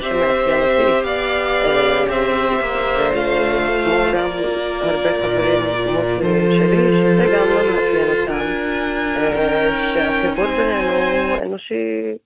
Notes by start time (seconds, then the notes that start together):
0.00 C4 G4 C5 E5
1.03 B3 D5 F5
2.08 C4 C5 E5
2.60 A#3
3.11 A3 F4 F5
4.14 A#3 A#4 D5
5.19 A#2
6.21 F3 A4 C5
7.27 F4
8.28 D4 A#4 G#5
9.33 C#4 D#4 G5
10.35 C4 C5 G#5